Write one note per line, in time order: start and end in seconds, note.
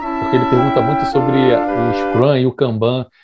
0.00 1.12 C#4
0.00 1.11 E4
0.00 1.11 E5
0.00 0.57 A5
0.57 1.12 G5
1.11 2.22 D4
1.11 1.66 F4
1.11 1.66 A4
1.11 2.22 F5
1.66 2.22 G4
1.66 2.22 B4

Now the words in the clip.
porque ele pergunta muito sobre o Scrum e o Kanban